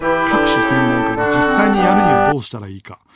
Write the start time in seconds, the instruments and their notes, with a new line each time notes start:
0.00 bassoon E3, clarinet E4, oboe G4, flute B4
0.29 bassoon D3
0.57 bassoon C#3, flute A4
1.14 bassoon D3, clarinet D4, oboe F#4
1.46 clarinet C4
1.74 bassoon G2, clarinet B3, oboe D4, flute G4